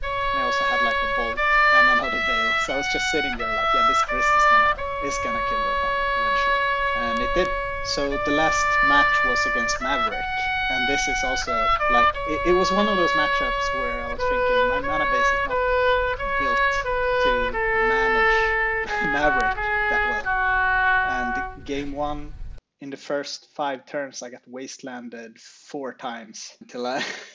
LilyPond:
\new Staff \with { instrumentName = "oboe" } { \time 4/4 \tempo 4 = 89 cis''2 d''4 e''4 | fis''4 e''4 d''4 cis''4~ | cis''1 | d''2~ d''8 e''8 fis''4~ |
fis''4 e''8 d''8 cis''2~ | cis''4 b'4 cis''4 b'4 | cis''4 b'4 a'2 | gis'8 fis'8 gis'4 fis'2 | }